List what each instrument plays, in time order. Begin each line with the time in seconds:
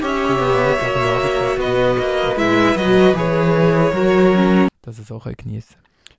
0.00 cello C#4, viola G4, violin C#5 E5
0.38 cello B3
0.81 cello A#3, viola F#4
1.57 cello B3, violin B4 D#5
1.99 cello A#3
2.36 cello G#3, viola E4, violin E5
2.75 cello F#3, viola F#4, violin D#5
3.13 cello E3, viola G#4, violin C#5
3.92 cello F#3, viola F#4, violin A#4
4.34 viola C#4